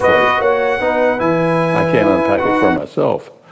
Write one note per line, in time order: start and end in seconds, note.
0.00 0.40 B3
0.00 0.80 F#4
0.00 0.39 B4
0.00 0.41 D#5
0.39 0.80 A#3
0.39 0.79 C#5
0.39 1.20 F#5
0.80 1.20 B3
0.80 1.18 D#4
0.80 2.78 B4
1.18 2.00 E3
1.18 2.38 E4
1.18 2.37 G#5
2.00 2.40 E4
2.37 2.78 F#4
2.37 2.77 F#5
2.44 2.78 D#4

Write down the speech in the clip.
for you. I can't unpack it for myself.